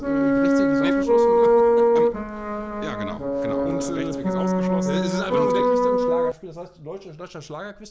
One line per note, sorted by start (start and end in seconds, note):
0.00 1.05 C#4
1.06 2.11 A#3
2.13 3.17 G#3
3.17 4.22 C#3
4.22 5.27 F#3
5.27 6.32 B3